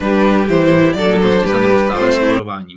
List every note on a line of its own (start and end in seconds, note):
0.00 0.48 G3
0.00 0.47 D4
0.00 0.97 G4
0.00 0.48 B4
0.48 0.94 E3
0.48 0.97 E4
0.48 0.92 C5
0.92 1.43 F#3
0.92 1.94 D4
0.92 1.43 A4
0.92 1.16 D5
1.22 1.45 C5
1.43 1.93 G3
1.43 1.91 G4
1.43 1.93 B4
1.92 2.39 A3
1.92 2.39 C4
1.92 2.16 F4
1.92 2.39 C5
2.20 2.39 E4